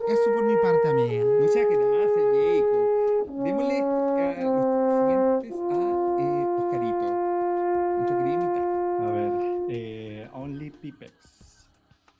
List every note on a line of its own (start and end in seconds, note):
0.00 1.08 A#4
1.08 3.26 G#4
3.27 4.34 C#4
4.34 5.43 C4
5.49 9.86 F4